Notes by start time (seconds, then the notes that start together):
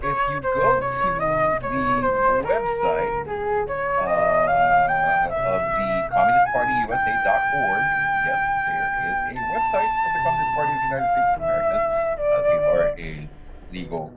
0.02 C#5
0.43 C5
0.81 C#5
1.19 D#5
1.61 C#5
2.02 C5
2.44 A#4
3.26 G#4
3.67 C#5
4.06 D#5
4.47 F5
4.87 G5
5.29 E5
6.10 F5
6.45 G#5
6.89 G5
9.34 A5
10.96 F5
11.38 E5
12.17 D5